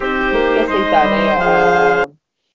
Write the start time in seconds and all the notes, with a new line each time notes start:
0.00 C4 D#4 G4 C5
0.33 A#3
0.67 G#3 C5 D#5
1.01 G3
1.35 F3 G#4 F5